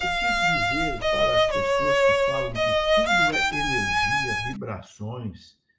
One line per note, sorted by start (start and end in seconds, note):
0.00 0.99 F5
1.01 1.50 D#5
1.50 2.52 C#5
2.55 3.06 D#5
3.06 3.32 F5
3.32 3.52 G5
3.52 4.53 G#5